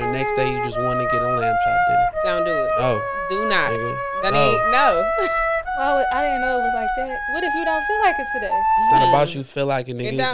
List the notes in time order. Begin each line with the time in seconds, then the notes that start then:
0.00 G#4
0.71 D#5
1.40 F5
2.12 D#5
2.81 C#5
4.22 D#5
4.91 E5
5.64 F#5
7.07 G#5
8.49 A5